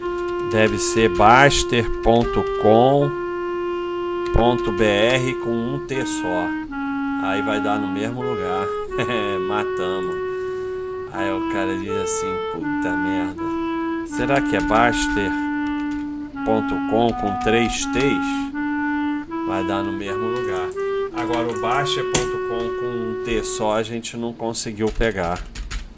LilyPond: \new Staff \with { instrumentName = "clarinet" } { \time 4/4 \tempo 4 = 81 f'2. g'4 | f'1 | dis'4 cis'2 gis'4 | fis'2. e'4 |
a'4 d'4 e'4 d'4~ | d'2 cis'4 b4 | cis'4 d'4 e'4 fis'4 | g'8 e'8 fis'2. | }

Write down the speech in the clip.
Deve ser baster.com.br com um T só. Aí vai dar no mesmo lugar. Matamos. Aí o cara diz assim, puta merda. Será que é baster.com com três T's? Vai dar no mesmo lugar. Agora o Baster.com com um T só a gente não conseguiu pegar.